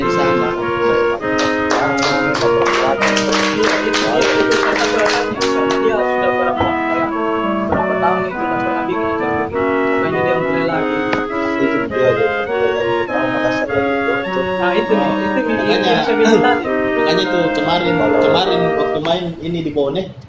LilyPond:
<<
  \new Staff \with { instrumentName = "trumpet" } { \time 4/4 \tempo 4 = 101 c''4 cis''4 dis''4 f''4 | cis''4 dis''8 cis''8 b'4 ais'4 | b'4 cis''4 dis''4 e''4 | cis''4 d''4 b'4 cis''8 d''8 |
e''4 dis''8 e''8 fis''4 e''4 | dis''8 f''8 fis''8 ais''8 gis''4 f''4 | ais''2 gis''4 fis''8 f''8 | dis''4 f''2 dis''4 | }
  \new Staff \with { instrumentName = "clarinet" } { \time 4/4 a'4 ais'4 gis'2 | ais'2~ ais'8 gis'8 g'4 | gis'4 fis'2 e'4~ | e'4 fis'4 e'2 |
fis'2 gis'4. ais'8 | c''4 cis''4 dis''4 cis''4~ | cis''2 c''4 ais'8 gis'8 | g'4 c''4 ais'8 gis'8 g'4 | }
  \new Staff \with { instrumentName = "clarinet" } { \time 4/4 f'2 dis'4 cis'8 dis'8 | f'4 dis'2.~ | dis'4 cis'4 b2 | a2 b4 a8 b8 |
cis'4 b8 cis'8 dis'4 e'4 | gis'4 fis'8 f'8 dis'4 gis'4 | fis'8 f'8 dis'2 d'4 | dis'2 d'4 ais4 | }
  \new Staff \with { instrumentName = "bassoon" } { \time 4/4 f4 ais4 c'4 cis'8 c'8 | ais8 gis8 g4 gis4 dis4 | gis4 ais4 b4 gis4 | a8 g8 fis4 gis4 a4 |
ais4 b4 c'4 cis'4 | gis4 ais4 c'4 cis'4 | fis4 g4 gis4 ais4 | c'8 ais8 gis4 ais4 dis4 | }
>>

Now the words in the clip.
di di sana. sana Nah, saya ah pernah kelihatan tuh Iya itu iya itu satu alasannya karena dia sudah berapa kayak berapa tahun itu tidak pernah bikin acara begitu makanya dia mulai lagi ini. itu juga aja pertanyaan tuh kenapa Makassar lagi dok dok Nah itu Oh, itu nih makanya- yang saya bilang tadi. Makanya tuh kemarin Kalau- kemarin waktu main ini di Bone